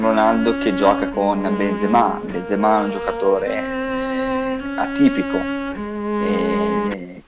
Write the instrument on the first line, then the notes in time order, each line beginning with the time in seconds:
cello
0.01 C#4
1.13 G#3
2.31 A#3
3.45 C4
4.59 C#4
5.75 G#3